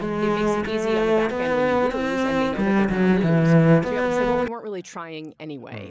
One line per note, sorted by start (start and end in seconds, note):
0.00 0.64 G#3
0.66 1.30 A3
1.30 1.91 B3
1.91 2.55 C4
2.56 2.88 G3
2.89 3.21 F#3
3.22 3.83 E3
3.83 4.47 B3